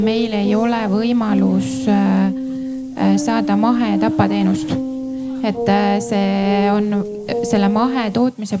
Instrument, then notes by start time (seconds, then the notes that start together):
tuba
0.00 A3
0.42 B3
1.27 C4
2.98 D4
3.84 D#4
4.67 C4
5.54 A#3
6.41 G#3
7.28 A#3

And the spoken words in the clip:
meil ei ole võimalus äh, saada mahetapateenust. et see on selle mahetootmise